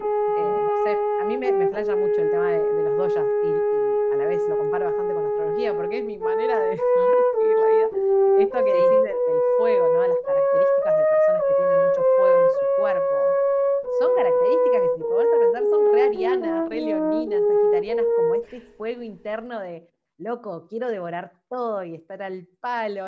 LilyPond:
\new Staff \with { instrumentName = "horn" } { \time 4/4 \tempo 4 = 104 gis'2~ gis'8 g'8 gis'4~ | gis'1~ | gis'2~ gis'8. a'4 b'16~ | b'8. a'4 g'4 c''4 b'16~ |
b'4.~ b'16 cis''4 dis''4 cis''16~ | cis''8. c''4 cis''2~ cis''16 | b'2 ais'4 gis'4 | fis'8 e'8 dis'4 gis'4 ais'4 | }